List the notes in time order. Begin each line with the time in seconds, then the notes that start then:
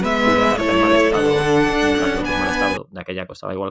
0.00 G#3 B3 B4 E5
0.56 A3 E4 A4 C#5
1.14 D3 D4 F#5
1.68 D4
1.96 C#4
2.20 B3 B4 G#5